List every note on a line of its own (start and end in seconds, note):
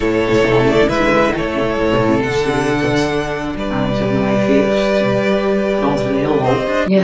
0.00 0.42 A2
0.00 2.20 E4
0.00 0.88 A4
0.00 0.66 C#5
0.42 0.87 A3
0.67 0.89 D5
0.88 1.33 G#3
0.88 1.32 B4
0.88 1.33 E5
1.32 1.77 A3
1.32 3.55 A4
1.32 2.22 C#5
1.77 2.20 A2
2.20 3.54 D3
2.20 3.98 D4
2.20 3.55 F#5
3.56 6.44 G3
3.56 6.42 B4
3.56 6.44 D5
4.00 6.88 G4
6.42 6.67 C4
6.42 6.87 C5
6.42 6.88 D#5
6.67 6.88 D4